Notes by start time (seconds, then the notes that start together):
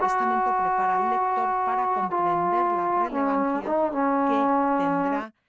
0.00 F#4
2.10 F4
3.11 C#4
3.66 D#4
3.92 C#4